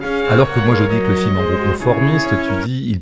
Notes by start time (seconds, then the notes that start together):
0.00 C#4 G#4 C#5 F5
0.25 C4
0.43 A#3 A#4 F#5
0.66 G#3 F5
0.89 F#3 D#5
1.34 G#3 G#4 C5
1.58 F#4
1.78 C#3 E4 G#4 C#5
2.23 C#4
2.47 A#4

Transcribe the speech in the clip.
alors que moi je dis que le film est en gros conformiste, tu dis il